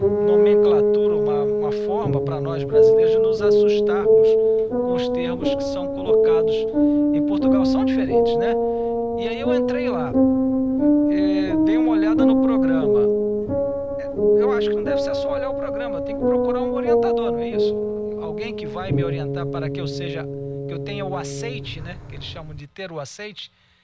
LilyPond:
\new Staff \with { instrumentName = "tuba" } { \time 4/4 \tempo 4 = 89 gis2. cis4 | a4 gis4 a4 b4 | cis'4 a4 d'4 c'4 | ais2 b4 c'4 |
d'4 dis'4 c'4 gis4 | cis'4 gis4 cis'2 | b4 ais4 gis2 | cis1 | }